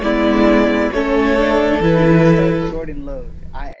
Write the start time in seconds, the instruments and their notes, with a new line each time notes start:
0.00 cello G#3, viola B3, violin E4 D5
0.92 cello A3, viola C#4, violin A4 C#5
1.38 viola D4
1.79 cello E3, viola E4, violin B4